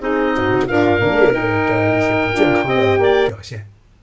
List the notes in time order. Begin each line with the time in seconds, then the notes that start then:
0.00 C4 D#4 G#4 D#5
0.35 F#4
0.67 D4 F4 A#4 F5
0.99 A#3 D4
1.32 D#4 G5
2.32 D4 F4
2.64 C4 G4 D#5
2.98 A#3 D5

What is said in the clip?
咱们这个行业的一些不健康的表现，